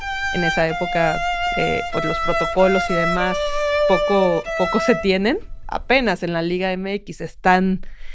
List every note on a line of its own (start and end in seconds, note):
0.00 0.63 G5
0.69 1.91 F5
1.91 2.55 E5
2.58 2.89 F5
2.89 3.18 E5
3.18 4.44 D5
4.45 5.08 E5